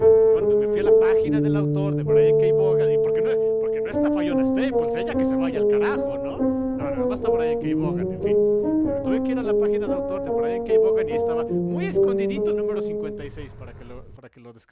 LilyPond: \new Staff \with { instrumentName = "tuba" } { \time 4/4 \tempo 4 = 146 a4 gis4 a4 d4~ | d4 a2.~ | a4. d'4 c'4 ais8~ | ais8 c'4 gis4 cis'4 c'8~ |
c'8 cis'8 b8 ais4 dis8 f8 fis8 | gis4 dis'8 cis'8 c'4 gis4 | cis'4 ais4 a4 ais4 | f4 g4 gis2 | }